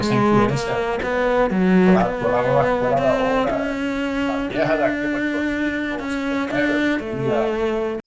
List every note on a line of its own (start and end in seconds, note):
0.00 0.49 G#3
0.49 0.99 A#3
1.02 1.50 B3
1.50 2.00 F#3
2.01 2.97 B3
2.97 3.47 C4
3.50 4.50 C#4
4.52 5.99 D4
5.99 6.49 C#4
6.50 6.99 D4
6.99 7.99 A3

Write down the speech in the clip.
esa influencia, pues, pues, toda, toda la nueva escuela de ahora, la vieja de aquí de Puerto Rico, se te mueve, Luis Díaz,